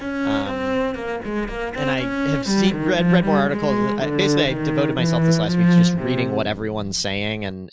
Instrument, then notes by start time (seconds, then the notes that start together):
cello
0.00 C#4
0.47 C4
0.94 A#3
1.24 G#3
1.48 A#3
1.74 C4
1.98 C#4
2.45 G3
2.71 D#3
2.98 F3
3.22 G3
3.52 G#3
3.99 D3
4.47 D#3
4.97 E3
5.47 F3
5.96 C3